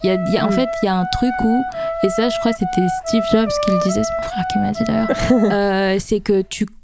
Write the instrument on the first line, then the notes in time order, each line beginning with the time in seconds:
flute
0.00 E5
0.87 F#5
1.72 E5
2.59 F#5
3.03 E5
3.45 D5
3.88 E5
4.30 F#5
4.74 E5